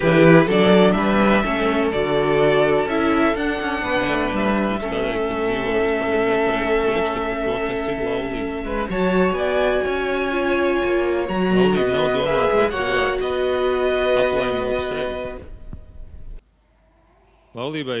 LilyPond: <<
  \new Staff \with { instrumentName = "violin" } { \time 4/4 \tempo 4 = 125 b'4 d''4 e''2 | d''2 e''4 fis''4~ | fis''4 e''2.~ | e''1~ |
e''2~ e''8 a''4 gis''8~ | gis''2.~ gis''8 ais''8~ | ais''8 dis''4 e''4 fis''4 dis''8~ | dis''1 | }
  \new Staff \with { instrumentName = "violin" } { \time 4/4 g'4 a'4 b'4 a'4~ | a'1 | b'2 a'2~ | a'1~ |
a'2 b'8 cis''4 d''8~ | d''8 cis''2.~ cis''8~ | cis''8 b'2 cis''4 b'8~ | b'1 | }
  \new Staff \with { instrumentName = "viola" } { \time 4/4 e'4 d'2 cis'4 | fis'2 e'4 d'4~ | d'2 cis'2~ | cis'1~ |
cis'2~ cis'8 fis'4.~ | fis'4. f'2 fis'8~ | fis'4. gis'4 fis'4.~ | fis'1 | }
  \new Staff \with { instrumentName = "cello" } { \time 4/4 e4 fis4 g4 a4 | d2 cis'4 d'8 cis'8 | b8 a8 g4 a2~ | a1~ |
a2 gis8 fis4 b8~ | b8 cis'2 ais4 fis8~ | fis8 b4 ais8 gis8 ais4 b8~ | b1 | }
>>